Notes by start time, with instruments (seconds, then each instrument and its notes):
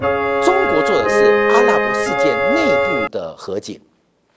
0.00 tuba C#4, trombone G#4, horn C#5, trumpet F5
1.03 tuba G#3, horn C5, trumpet D#5
2.05 tuba C#4, horn C#5, trumpet F5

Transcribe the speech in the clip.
中国做的是阿拉伯世界内部的和解。